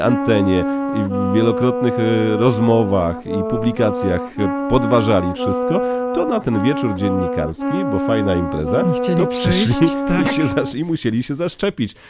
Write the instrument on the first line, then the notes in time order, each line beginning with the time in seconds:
saxophone
0.00 C#4
1.07 B3
3.22 A3
3.75 B3
4.33 C#4
5.36 B3
6.46 C#4
6.97 B3
7.55 C#4
8.61 B3
9.66 C#4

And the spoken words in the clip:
antenie i w wielokrotnych e, rozmowach i publikacjach podważali wszystko, to na ten wieczór dziennikarski, bo fajna impreza, to przyszli przyjść, tak. i, się i musieli się zaszczepić.